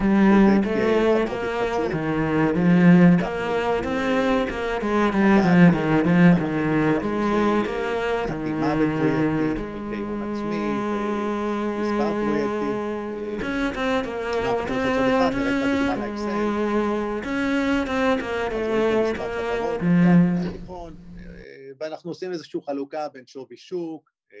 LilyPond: \new Staff \with { instrumentName = "cello" } { \time 4/4 \tempo 4 = 94 g4 a4 ais4 dis4 | f4 ais4 c'4 ais8 gis8 | g8 f8 dis8 f8 dis4 gis4 | ais4 dis2 gis4~ |
gis1~ | gis4 cis'8 c'8 ais4 c'4 | cis'4 gis2 cis'4 | c'8 ais8 a4 ais4 f4 | }